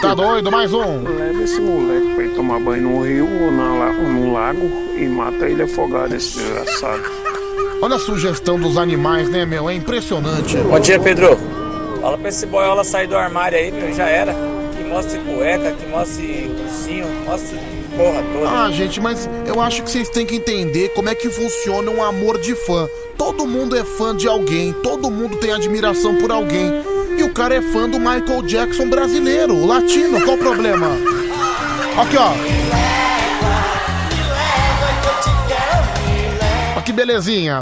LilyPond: \new Staff \with { instrumentName = "viola" } { \time 4/4 \tempo 4 = 57 g'4 f'2 e'4 | f'2 g'2 | f'4 dis'2.~ | dis'4 d'4 dis'8 d'8 dis'4~ |
dis'4 d'4 ais4 ais'4~ | ais'2 g'2 | gis'8 f'8 d'8 g'16 f'16 e'4 f'4~ | f'2 d'2 | }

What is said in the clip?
Tá doido? Mais um. Leva esse moleque pra ir tomar banho no rio ou, na, ou no lago e mata ele afogado, esse desgraçado. Olha a sugestão dos animais, né, meu? É impressionante. Bom dia, Pedro. Fala pra esse boiola sair do armário aí, meu, já era. Que mostre cueca, que mostre ursinho, mostre porra toda. Ah, gente, mas eu acho que vocês têm que entender como é que funciona um amor de fã. Todo mundo é fã de alguém, todo mundo tem admiração por alguém. E o cara é fã do Michael Jackson brasileiro, o latino, qual o problema? Aqui, ó. Ó que belezinha.